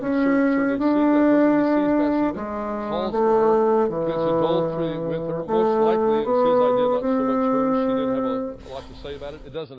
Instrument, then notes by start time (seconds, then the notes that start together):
bassoon
0.00 C#4
0.78 D4
2.35 G#3
3.11 A3
3.89 E3
5.47 A3
6.23 B3
7.00 C4